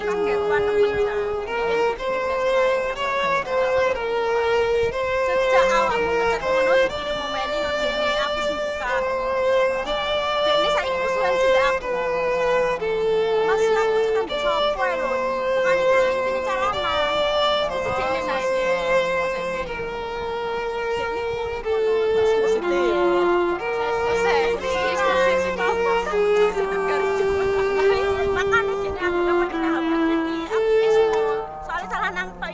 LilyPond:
\new Staff \with { instrumentName = "violin" } { \time 4/4 \tempo 4 = 61 gis'4. ais'8 c''4 cis''8 c''8 | ais'4 c''4 ais'8 c''8 d''4~ | d''4 c''4 d''4 c''4 | b'4 a'4. d''8 c''4~ |
c''4 d''4 c''2 | ais'2 a'4 f'4 | ais'4 c''4 ais'8 gis'8 g'4~ | g'4. f'8 e'4 a'4 | }